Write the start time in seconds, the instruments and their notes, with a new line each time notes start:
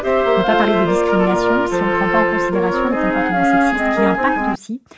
0.00 bassoon C4, clarinet G4, oboe C5, flute E5
0.24 bassoon A#3
0.43 bassoon A3, clarinet F4, flute F5
0.66 flute E5
0.85 bassoon A#3, flute D5
1.06 oboe A#4
1.18 oboe A4
1.28 bassoon A#2, oboe A#4
1.70 bassoon F3, oboe A4, flute C5
2.50 bassoon A#3, oboe A#4, flute C#5
2.71 bassoon C4
2.91 clarinet D#4, oboe G#4, flute D#5
3.13 flute F5
3.23 flute F#5
3.31 bassoon C#4, clarinet C#4, flute F5
3.72 bassoon G#3, clarinet C4, flute D#5
3.95 bassoon A#3, clarinet C#4
4.13 bassoon C4, clarinet D#4, flute G#5
4.35 bassoon G#3, clarinet C4